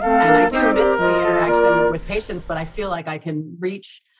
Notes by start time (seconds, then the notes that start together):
0.00 A3 C4 A4 F5
0.23 A#3 D4
0.49 C4 D#4 G4 D#5
0.72 G4 A#4 D5
0.98 F3 F4 D#5
1.22 A4
1.45 A#3 A#4 D5